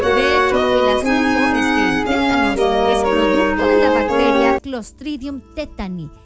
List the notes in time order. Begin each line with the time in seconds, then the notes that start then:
0.00 A#3 F#4 C#5 F#5
0.50 B3 B4 D#5
1.01 C4 D#4 G#4 G#5
1.53 F#5
2.05 C#4 F5
2.55 G3 A#3 A#4 D#5
3.03 D#4 C#5
3.57 G#3 G#4 C5
4.07 A#3 C#4 C#5
4.33 G4